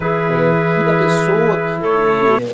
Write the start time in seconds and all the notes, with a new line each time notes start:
0.00 E3 E4 G#4 B4
1.80 A3 A4 C#5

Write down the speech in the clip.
É, que a pessoa que